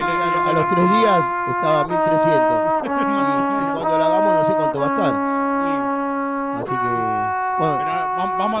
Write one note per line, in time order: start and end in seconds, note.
0.00 1.88 F4
1.89 2.84 D#4
2.85 3.80 C#4
3.83 4.75 D#4
4.75 6.66 C#4
6.66 8.56 F#4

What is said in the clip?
el- y, y a, el lo- a los tres días estaba 1300. Más y, o y menos. cuando lo hagamos no sé cuánto va a estar. Y- Así que, bueno, pero va- vamos